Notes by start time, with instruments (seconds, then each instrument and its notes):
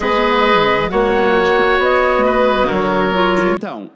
0.00 bassoon G#3, clarinet G#4, oboe B4, flute D#5
0.88 bassoon A#3, clarinet F#4, oboe C#5, flute F#5
1.78 bassoon B3, flute D#5
2.25 oboe B4
2.67 bassoon F#3, oboe A#4, flute C#5
3.13 clarinet F4